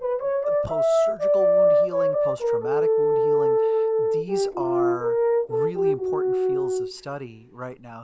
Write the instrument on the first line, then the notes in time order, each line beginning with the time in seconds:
horn
0.00 B4
0.20 C#5
0.43 D5
0.68 E5
1.19 D5
1.90 C#5
2.13 D5
2.40 A#4
2.61 A4
4.28 G4
4.54 F4
5.00 A#4
5.49 A4
5.74 G4
5.97 F#4